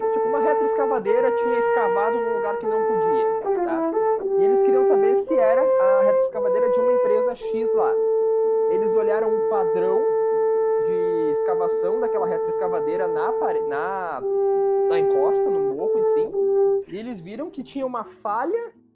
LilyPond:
\new Staff \with { instrumentName = "horn" } { \time 4/4 \tempo 4 = 114 a'2 ais'2~ | ais'4 a'4. g'16 f'16 e'8 a'8 | g'2 c''2 | b'2 a'2~ |
a'1~ | a'1~ | a'2. g'4~ | g'2 a'4 g'4 | }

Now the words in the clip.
Tipo, uma retroescavadeira tinha escavado num lugar que não podia, tá? E eles queriam saber se era a retroescavadeira de uma empresa X lá. Eles olharam o padrão de escavação daquela retroescavadeira na, na, na encosta, no morro em si, e eles viram que tinha uma falha